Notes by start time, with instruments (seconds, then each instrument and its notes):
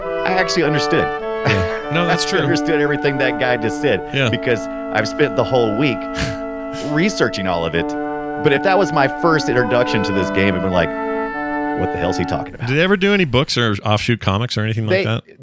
0.00 bassoon E3, clarinet G4, oboe B4, flute E5
0.29 oboe C#5
0.60 bassoon D3, clarinet A4, oboe D5, flute F#5
1.18 bassoon A3, oboe C#5, flute E5
1.80 bassoon D3, oboe D5, flute F#5
2.38 clarinet D4, bassoon D4, oboe A4
3.01 bassoon D3
4.18 bassoon A3, clarinet C#4, flute E5
7.70 bassoon D3, clarinet D4, flute F#5
8.90 bassoon D4
9.23 bassoon C#4
9.50 bassoon B3, oboe B4
9.84 bassoon A3
10.09 bassoon G3, flute E5
10.70 bassoon A3, clarinet C#4, oboe A4
11.31 bassoon D3, clarinet D4, flute F#5
11.91 clarinet C#4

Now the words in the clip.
I actually understood. Yeah. No, that's I true. understood everything that guy just said. Yeah. Because I've spent the whole week researching all of it. But if that was my first introduction to this game, I'd been like, what the hell's he talking about? Did they ever do any books or offshoot comics or anything They, like that?